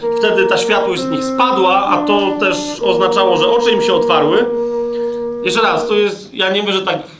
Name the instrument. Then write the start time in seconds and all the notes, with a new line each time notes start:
bassoon
0.00 A#3
0.94 C4
1.85 D4
2.78 A#3